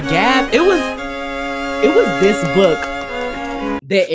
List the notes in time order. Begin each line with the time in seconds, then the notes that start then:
0.00 A#3 C#4 C#5 F#5
0.47 C4 G#4 D#5 G#5
0.96 C#4 C#5 F5
3.08 B3
3.32 A#3 C#4
3.58 G#3 B4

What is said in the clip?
Gab, it was it was this book that